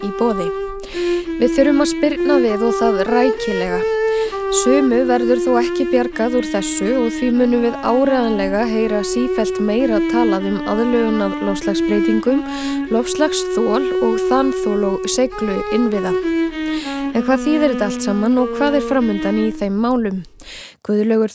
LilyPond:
\new Staff \with { instrumentName = "viola" } { \time 4/4 \tempo 4 = 98 g'4. f'8 e'4. f'8 | g'4 a'8 ais'8 a'4 g'4 | f'2 dis'2 | cis'2 fis'2 |
e'4 d'2 e'4 | cis'4 fis'2.~ | fis'4 gis'4 fis'8 e'8 dis'8 cis'8 | b2 ais4 dis'4 | }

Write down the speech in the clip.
í bóði. Við þurfum að spyrna við og það rækilega. Sumu verður þó ekki bjargað úr þessu og því munum við áræðanlega heyra sífælt meira talað um aðlögun að lofslagsbreytingum, lofslagsþól og þannþól og seglu innviða. En hvað þýðir þetta allt saman og hvað er framöndan í þeim málum? Guðlaugur